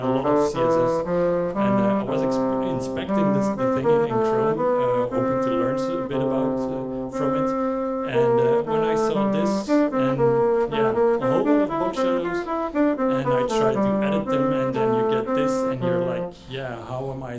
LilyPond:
\new Staff \with { instrumentName = "bassoon" } { \time 4/4 \tempo 4 = 118 c8 d8 e4 f4 g4 | c2 g4 c'8 ais8 | a4 b4 c'2 | c2 c'2 |
ais4 a4 g4 d'8 c'8 | ais4 a8 ais8 c'8 d'8 e'8 c'8 | f'8 e'8 d'8 c'8 b8 a8 g4 | c'4 a4 c'4 f4 | }